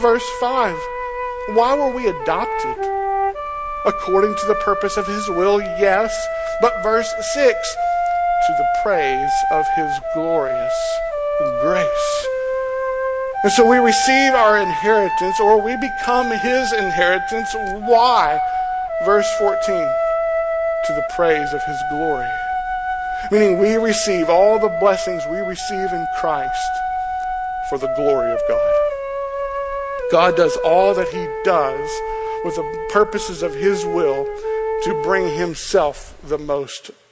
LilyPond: \new Staff \with { instrumentName = "flute" } { \time 4/4 \tempo 4 = 54 b'2 a'8 g'8 d''4~ | d''4 e''2 f''4 | g''4 e''4 d''4 c''4 | g''4 a''4 g''2 |
fis''4 e''2 fis''4~ | fis''4 e''2 fis''4~ | fis''4 e''8 d''8 cis''4 b'4 | a'2 gis'4 a'4 | }